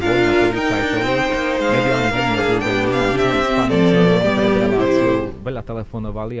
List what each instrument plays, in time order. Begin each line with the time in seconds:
0.00 cello D4, viola F4, violin A#4 F5
0.51 cello D#4, viola D#4, violin G5
0.79 cello D4
1.02 cello C4, violin C5
1.33 cello A#3
1.59 cello G#3, violin F5
1.88 cello A3
2.09 cello A#3, viola D4, violin A#4
2.36 violin G#4
2.59 cello B3, violin G5
2.66 violin G4
2.92 violin F5
3.17 cello C4, violin E5
3.44 viola C4
3.68 cello F3, violin A4 D5
3.94 viola B3
4.07 viola A3
4.21 cello G3, viola B3, violin G4
4.73 cello C3, viola E4, violin C5